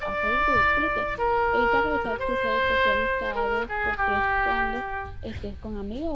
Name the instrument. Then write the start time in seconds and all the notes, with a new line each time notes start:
oboe
0.00 D5
1.18 A#4
2.19 C5
3.34 A#4
3.68 G#4
3.97 G4